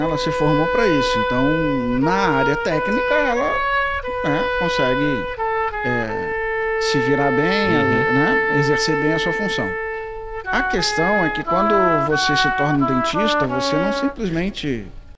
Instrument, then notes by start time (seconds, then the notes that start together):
oboe
0.00 B4
2.01 A#4
2.69 B4
3.35 C#5
4.03 B4
5.37 A4
5.71 G#4
6.07 A4
10.44 F#4
10.77 G#4
11.45 E4
12.10 F#4
12.80 E4
13.13 D4
13.48 C#4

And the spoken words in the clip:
Ela se formou para isso. Então, na área técnica, ela né, consegue é, se virar bem, uhum. né? exercer bem a sua função. A questão é que quando você se torna um dentista, você não simplesmente